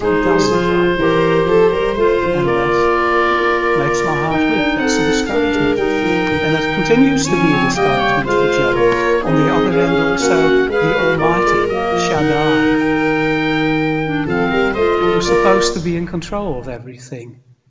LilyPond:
<<
  \new Staff \with { instrumentName = "oboe" } { \time 4/4 \tempo 4 = 122 c''1~ | c''4 d''2.~ | d''8. g''4 fis''4 f''4 g''16~ | g''2~ g''8. gis''4 g''16~ |
g''8. f''4 cis''4 dis''4 f''16~ | f''8. fis''4 f''4 d''4 dis''16~ | dis''8. fis''4~ fis''16 g''2~ | g''4 f''4 dis''4 d''4 | }
  \new Staff \with { instrumentName = "viola" } { \time 4/4 gis'2 ais'4 a'8 ais'8 | c''4 ais'2.~ | ais'4.~ ais'16 a'4 ais'4~ ais'16~ | ais'2~ ais'8. cis''4 dis''16~ |
dis''16 cis''8 c''4 ais'4 gis'4~ gis'16~ | gis'8. fis'4 b'4 ais'4~ ais'16~ | ais'1~ | ais'4 a'8 ais'8 c''8 a'8 ais'4 | }
  \new Staff \with { instrumentName = "clarinet" } { \time 4/4 dis'4 f'4 g'2 | f'1~ | f'8. dis'2 d'4 dis'16~ | dis'2~ dis'8. cis'8 c'8 ais16~ |
ais8. f'2 dis'4 cis'16~ | cis'4.~ cis'16 gis'8 fis'8 f'4 ais16~ | ais8. dis'2.~ dis'16~ | dis'8 d'8 c'4 f'2 | }
  \new Staff \with { instrumentName = "tuba" } { \time 4/4 gis8 g8 f4 e4 f8 g8 | a8 f8 ais2.~ | ais8. dis'8 d'8 c'4 ais8 gis8 g16~ | g16 f8 dis2 f4 g16~ |
g8. gis4 ais4 c'4 cis'16~ | cis'8. ais4 gis4 ais8 gis8 fis16~ | fis16 f8 dis2.~ dis16~ | dis4 f8 g8 a8 f8 ais4 | }
>>